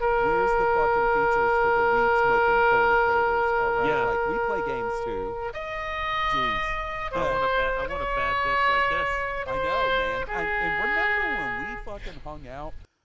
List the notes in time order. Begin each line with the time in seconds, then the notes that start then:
0.00 A#4
5.53 D#5
7.11 C5
7.88 C#5
9.46 C5
10.27 G#4